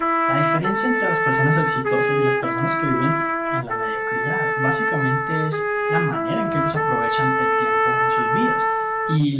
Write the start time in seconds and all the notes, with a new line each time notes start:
0.00 E4
0.63 A4
1.85 G#4
2.42 E4
3.69 A4
5.52 G#4
6.13 E4
6.74 A4